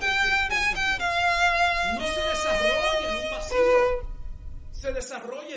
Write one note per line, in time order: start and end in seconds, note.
0.00 0.49 G5
0.49 0.74 G#5
0.75 0.99 G5
0.99 1.99 F5
1.99 3.49 D#5
3.50 4.00 B4